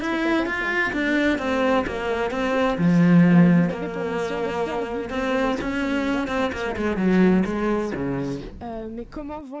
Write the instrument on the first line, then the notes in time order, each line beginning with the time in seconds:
cello
0.00 E4
0.45 F4
0.92 D4
1.38 C4
1.86 A#3
2.30 C4
2.78 F3
3.70 A#3
5.09 C4
5.60 C#4
6.27 C4
6.52 A#3
6.76 G#3
6.97 F#3
7.45 G#3
7.95 C#3